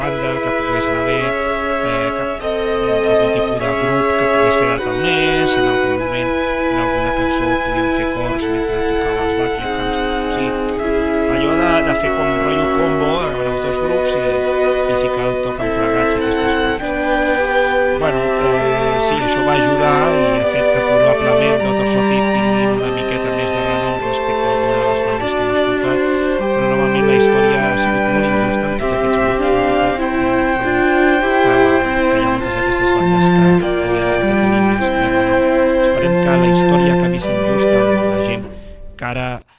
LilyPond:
<<
  \new Staff \with { instrumentName = "violin" } { \time 4/4 \tempo 4 = 50 e''2 dis''4 e''4 | fis''4 gis''2 fis''4~ | fis''4 e''2 dis''4~ | dis''4 e''8 fis''8 g''4 a''4~ |
a''4 d''4 ais''4 a''4~ | a''2 g''2 | e''8 f''8 g''2 a''4 | g''2 a''4 d''4 | }
  \new Staff \with { instrumentName = "violin" } { \time 4/4 b'4 cis''4 dis''4 cis''4 | b'2. a'4 | gis'2 fis'4 b'4~ | b'4 a'4 b'4 e''4 |
d''2. dis''4 | c''4 d''8 c''4 a'8 b'4 | g'4 c''2. | d''4 c''2 b'4 | }
  \new Staff \with { instrumentName = "viola" } { \time 4/4 gis'2 a'4 gis'4 | fis'4 e'2. | dis'4 e'4 cis'4 fis'4~ | fis'4 e'4 d'8 g'4. |
fis'4 g'2.~ | g'4 fis'4 g'4 d'4 | c'8 d'8 e'8 f'8 g'8 e'8 f'4~ | f'4 e'4 f'4 g'4 | }
  \new Staff \with { instrumentName = "cello" } { \time 4/4 e'4 cis'4 c'4 cis'4 | dis'4 e'2. | c'4 cis'4 ais4 b4~ | b4 c'4 b4 c'8 a8 |
d'8 c'8 b8 a8 g4 c'4 | a4 d'4 g2 | c'4. d'8 e'8 c'8 f'8 f8 | ais8 g8 c'4 f4 g4 | }
>>